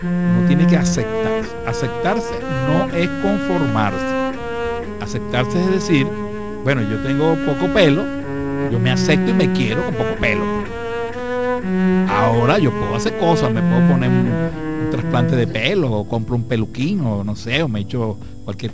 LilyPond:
\new Staff \with { instrumentName = "cello" } { \time 4/4 \tempo 4 = 124 f2 a4 ais4~ | ais4 c'4 cis'2 | c'4 ais4 gis2~ | gis2 cis'2~ |
cis'4 cis4 fis2 | b8 a8 gis4 ais4 b4 | fis4 b8 a8 gis4 a4 | f4 fis8 e8 dis4 e4 | }